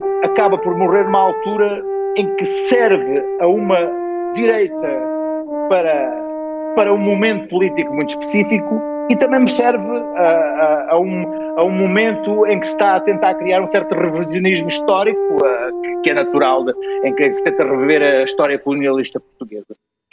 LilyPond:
\new Staff \with { instrumentName = "horn" } { \time 4/4 \tempo 4 = 104 g'4 a'2 g'4~ | g'2 f'2 | dis'4. d'8 dis'2~ | dis'4 d'2.~ |
d'2. dis'4~ | dis'1~ | dis'4 d'4 g'4 f'4~ | f'4 g'2. | }